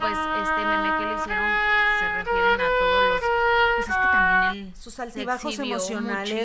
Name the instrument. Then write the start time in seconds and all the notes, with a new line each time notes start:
oboe
0.00 D#4
1.28 G#4
2.26 A#4
2.58 B4
3.21 A#4
3.89 F#4